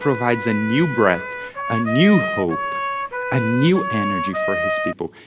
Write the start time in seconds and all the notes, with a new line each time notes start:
0.00 B4
1.54 C#5
1.84 D#5
2.49 C#5
3.11 B4
3.73 C#5
4.32 D#5